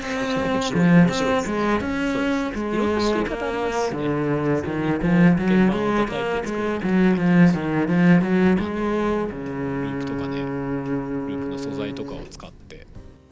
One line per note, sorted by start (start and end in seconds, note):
0.00 0.71 C4
0.74 1.08 F3
1.08 1.44 C4
1.46 1.80 G#3
1.80 2.52 C#4
2.54 3.25 G#3
3.27 3.92 A#3
3.92 4.63 D3
4.65 5.01 D#3
5.02 5.37 F3
5.38 5.72 F#3
5.72 6.07 G#3
6.07 6.43 A#3
6.45 6.81 G#3
6.83 7.18 F#3
7.18 7.53 F3
7.53 7.88 D#3
7.88 8.21 F3
8.21 8.57 F#3
8.59 9.30 G#3
9.31 12.17 C#3